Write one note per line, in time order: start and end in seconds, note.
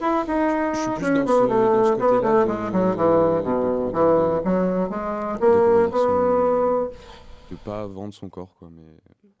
0.00 0.25 E4
0.27 1.00 D#4
1.00 1.25 C#4
1.25 1.48 B3
1.48 1.97 A3
1.99 2.22 B3
2.22 2.46 A3
2.47 2.71 G#3
2.72 2.96 F#3
2.96 3.42 E3
3.42 3.92 B2
3.92 4.41 E3
4.44 4.89 F#3
4.89 5.38 G#3
5.40 5.89 A#3
5.91 6.89 B3